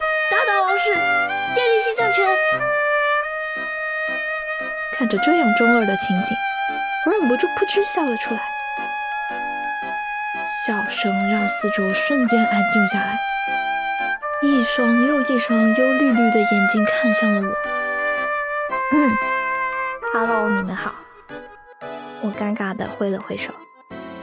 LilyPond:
\new Staff \with { instrumentName = "trumpet" } { \time 4/4 \tempo 4 = 93 dis''4 f''4 g''4 f''8 dis''8 | d''4 dis''2. | f''4 g''2 gis''4~ | gis''1~ |
gis''4 f''4 dis''4 f''4 | g''2 d''2 | dis''4 f''4 dis''4 d''4~ | d''4 c''2 ais'4 | }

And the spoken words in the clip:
打倒王室，建立新政权。看着这样中二的情景，我忍不住噗嗤笑了出来，笑声让四周瞬间安静下来。一双又一双幽绿绿的眼睛看向了我。嗯，Hello，你们好。我尴尬的挥了挥手，